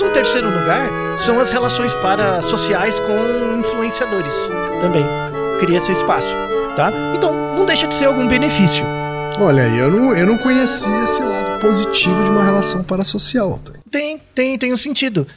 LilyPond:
<<
  \new Staff \with { instrumentName = "oboe" } { \time 4/4 \tempo 4 = 150 b'4 e''4 cis''2 | dis''2 b'2~ | b'4 cis''2~ cis''16 d''8 e''16~ | e''16 f''4 e''4 d''4 e''8.~ |
e''8. f''4. fis''4.~ fis''16~ | fis''1~ | fis''8 e''8 fis''2 d''4 | e''2 d''2 | }
  \new Staff \with { instrumentName = "clarinet" } { \time 4/4 gis'8 ais'8 b'2 ais'4 | b'4. a'8 gis'4 b'4~ | b'4 a'2.~ | a'4.~ a'16 g'8 f'4 ais'8.~ |
ais'16 a'2.~ a'8.~ | a'1~ | a'2 cis''4 fis'4 | b'4 a'8 g'8 fis'2 | }
  \new Staff \with { instrumentName = "trombone" } { \time 4/4 dis'4 gis'2 fis'4~ | fis'2 e'2~ | e'2.~ e'16 d'8.~ | d'4~ d'16 cis'4 d'4.~ d'16~ |
d'16 cis'4 d'2~ d'8.~ | d'1~ | d'2 cis'4 d'4~ | d'4 cis'4 a2 | }
  \new Staff \with { instrumentName = "tuba" } { \time 4/4 gis4 e2 fis4 | b,8 cis8 dis8 b,8 e4 gis4~ | gis4 a4.~ a16 g8 f8 e16~ | e16 d4 a4 ais8 a8 g8.~ |
g16 a4 d2~ d8.~ | d1 | d'4. cis'8 b8 ais8 b8 a8 | g4 a4 d2 | }
>>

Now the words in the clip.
um terceiro lugar são as relações parasociais com influenciadores também. Cria esse espaço, tá? Então, não deixa de ser algum benefício. Olha aí, eu não, eu não conhecia esse lado positivo de uma relação parasocial. Tem, tem, tem um sentido.